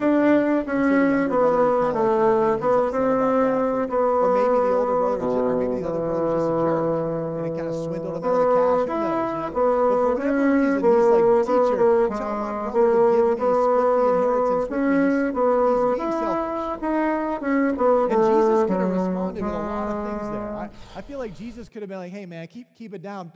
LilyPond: \new Staff \with { instrumentName = "bassoon" } { \time 4/4 \tempo 4 = 93 d'4 cis'4 b4 a4 | b8 c'4. b2 | b,4 e2.~ | e8. b4 e'4 b4 cis'16~ |
cis'8. ais4 b8 ais8 gis4 ais16~ | ais8. b2 cis'4 b16~ | b8. e'4~ e'16 dis'4 cis'8 b8 | a4 fis4 gis2 | }